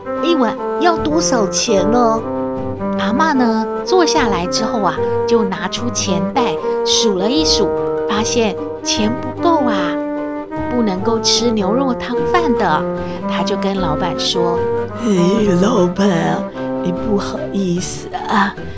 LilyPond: \new Staff \with { instrumentName = "bassoon" } { \time 4/4 \tempo 4 = 109 c'4 a4 f4 d4 | c4 g4 a4 ais4 | c'4 ais4 gis4 g8 dis8 | ais4 dis2. |
dis'4 d'2 dis'4 | a4 f4 ais4 f4 | g4 c'4 ais4 gis8 g8 | f4 g4 c2 | }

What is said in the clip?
一碗要多少钱呢？”阿嬷呢坐下来之后啊，就拿出钱袋数了一数，发现钱不够啊，不能够吃牛肉汤饭的。他就跟老板说：“哎，老板。”你不好意思啊，